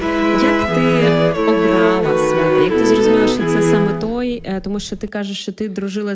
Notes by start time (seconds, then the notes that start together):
0.00 G#3 E4 B4 E5
0.65 E3 B3 G#4
1.01 D5
1.32 A3 E4 C#5
2.02 D#3 F#4 B4
2.35 F#3
2.68 B2 B3 E4 A4
3.03 D#4
3.38 E3 E4 G#4